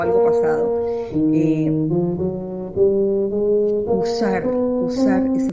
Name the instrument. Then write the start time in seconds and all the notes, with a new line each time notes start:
tuba
0.02 A#3
1.11 D#3
1.89 F3
2.18 F#3
2.75 G3
3.30 G#3
3.87 A#3
4.42 B3
4.96 C4